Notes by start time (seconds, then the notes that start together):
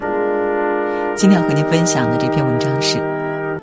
0.00 G#3 D4 F4 A#4
1.19 D#3 D#4 G4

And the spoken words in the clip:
今天要和您分享的这篇文章是